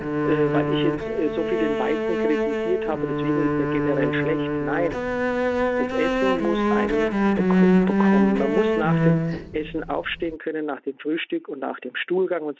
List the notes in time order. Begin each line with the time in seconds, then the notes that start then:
0.00 D3
0.99 A3
2.94 D3
4.93 B3
5.90 C4
6.40 G#3
6.90 A3
7.11 G3
7.38 F#3
7.86 G3
8.39 A3
8.84 E3